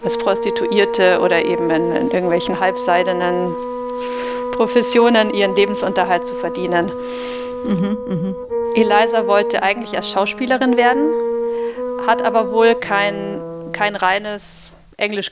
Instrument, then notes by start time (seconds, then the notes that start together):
bassoon
0.00 A#3
2.19 B3
8.48 A#3
9.57 G#3
10.64 A#3
11.72 B3
12.81 E3